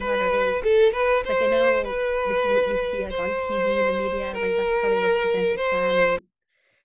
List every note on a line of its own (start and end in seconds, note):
0.00 0.62 B4
0.63 0.93 A4
0.93 1.23 B4
1.24 1.84 C5
1.84 3.07 B4
3.10 4.33 C5
4.33 5.56 A#4
5.56 6.18 C5